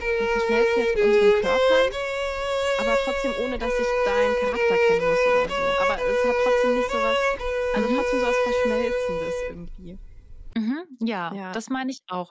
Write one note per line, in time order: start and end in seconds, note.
0.00 0.95 A#4
0.95 1.42 G#4
1.42 1.90 C5
1.91 3.58 C#5
3.60 4.54 B4
4.54 4.99 A#4
4.99 5.47 B4
5.49 5.96 C#5
5.97 6.89 B4
6.89 7.36 C#5
7.39 9.53 B4